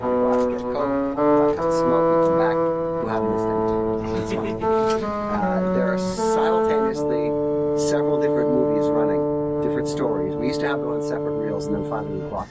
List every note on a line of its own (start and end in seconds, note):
0.00 0.76 B2
0.77 1.15 C#3
1.15 1.53 D3
1.57 3.06 E3
3.06 4.59 A2
4.60 4.99 A3
5.00 5.39 G#3
5.40 6.16 F#3
6.16 6.92 A3
6.92 12.30 D3